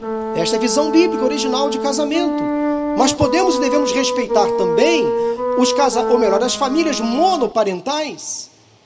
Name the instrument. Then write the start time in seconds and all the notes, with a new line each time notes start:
bassoon
0.00 A3
2.10 D4
3.18 B3
4.28 A#3
5.35 B3
5.90 A3
6.41 G#3